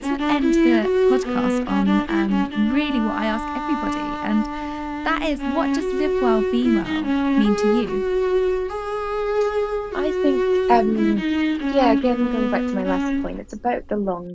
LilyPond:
\new Staff \with { instrumentName = "viola" } { \time 4/4 \tempo 4 = 145 cis'8 d'8 e'4 fis'4 b4 | cis'8 d'8 e'8 cis'8 d'2~ | d'1~ | d'4 cis'4 fis'2 |
e'8 dis'8 cis'4 gis'4 fis'4~ | fis'4 gis'2. | fis'2~ fis'8 e'8 dis'4 | cis'4 b2 cis'4 | }